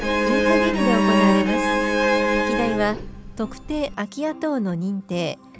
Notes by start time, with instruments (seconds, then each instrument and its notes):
0.00 cello G#3, viola D#4, violin C5 G#5
0.72 cello G3, violin C#5 A#5
1.45 cello G#3, violin C5 G#5